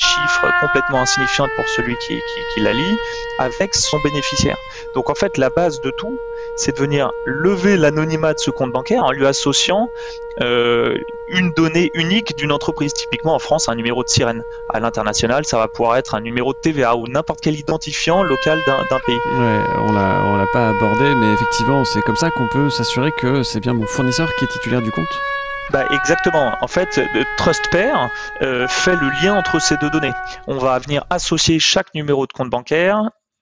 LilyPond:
\new Staff \with { instrumentName = "oboe" } { \time 4/4 \tempo 4 = 63 f'4 g'8 a'8 ais'2 | c''4 ais'2.~ | ais'1~ | ais'1~ |
ais'2. c''4 | ais'1~ | ais'4 b'4 cis''4 fis'4 | gis'2 fis'2 | }